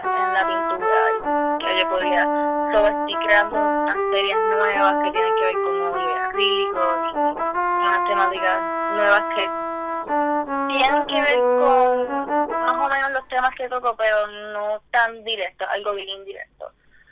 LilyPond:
\new Staff \with { instrumentName = "trombone" } { \time 4/4 \tempo 4 = 149 fis'4 e'4 a'4 d'4 | e'4 d'2~ d'8. e'16~ | e'8. d'4 g'4 a'4 d'16~ | d'8. a'4 g'4 fis'4 g'16~ |
g'8. e'4 d'8 e'8 f'4~ f'16~ | f'8. e'2.~ e'16~ | e'4 d'4 cis'4 d'8 cis'8 | b2 cis'8 d'8 e'4 | }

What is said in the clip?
en, la pintura y que yo podía solo estoy creando unas series nuevas que tienen que ver con óleo y acrílico y unas temáticas nuevas que tienen que ver con más o menos los temas que toco, pero no tan directo, algo bien indirecto.